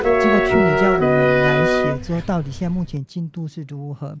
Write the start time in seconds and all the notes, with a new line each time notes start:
0.00 A#3 F#4 C#5 E5
0.50 F#3 A#4
0.99 B3 B4 D#5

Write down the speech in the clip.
经过去年这样我们来写之后，到底现在目前进度是如何？